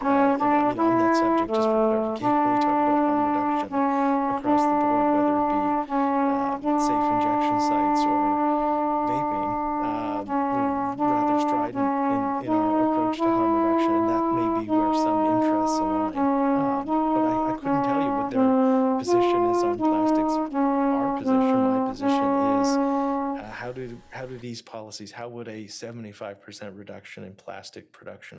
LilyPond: \new Staff \with { instrumentName = "saxophone" } { \time 4/4 \tempo 4 = 82 cis'8 d'8 e'4 a4 d'4~ | d'4 cis'4 d'2 | cis'4 d'2.~ | d'2 cis'4 d'4 |
cis'4 dis'4 e'2 | dis'2 cis'4 dis'4 | cis'4 c'4 f'4 dis'4 | cis'4 c'4 cis'2 | }